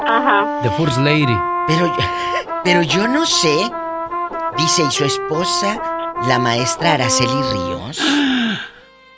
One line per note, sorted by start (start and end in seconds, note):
0.00 0.82 D4
0.83 1.21 E4
1.21 2.44 F4
2.47 2.64 E4
2.64 2.85 D4
2.91 3.30 E4
3.30 3.71 F4
3.71 4.10 E4
4.10 4.31 F4
4.32 4.52 E4
4.53 4.94 F4
4.95 5.33 G4
5.33 5.74 F4
5.77 6.15 E4
6.15 6.56 F4
6.57 6.77 E4
6.81 6.99 D4
6.99 7.82 C4